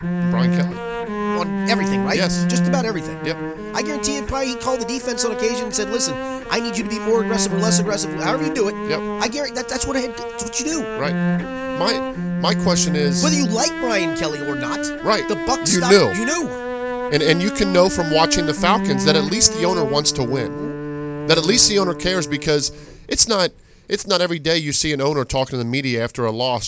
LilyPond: \new Staff \with { instrumentName = "cello" } { \time 4/4 \tempo 4 = 84 f4 ais8 gis8 g4 f4 | dis4 gis4 ais4 b4 | c'4 ais8 gis8 g8 f8 dis4 | gis4 ais2 a8 f8 |
c'4 f2 e'4 | d'4 e'4 f'4 b4 | cis'4 d'4 g4 a4 | d1 | }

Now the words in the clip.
Brian Kelly. On everything, right? Yes. Just about everything. Yep. I guarantee it. Probably he called the defense on occasion and said, "Listen, I need you to be more aggressive or less aggressive, however you do it." Yep. I guarantee that that's what a head. That's what you do. Right. My my question is Whether you like Brian Kelly or not, Right. The buck You stopped. knew. You knew. and and you can know from watching the Falcons that at least the owner wants to win. Mm-hmm. That at least the owner cares because it's not it's not every day you see an owner talking to the media after a loss